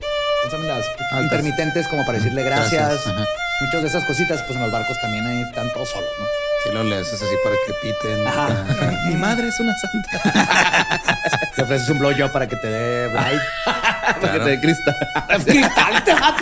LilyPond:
\new Staff \with { instrumentName = "violin" } { \time 4/4 \tempo 4 = 125 d''4 dis''4 f''4 g''4~ | g''4 f''4 dis''4 f''4 | g''4 f''2~ f''8 dis''8 | d''2. c''4 |
d''2 dis''8 f''8 fis''4~ | fis''4 gis''4 a''4 gis''4 | fis''2 e''2~ | e''2 fis''2 | }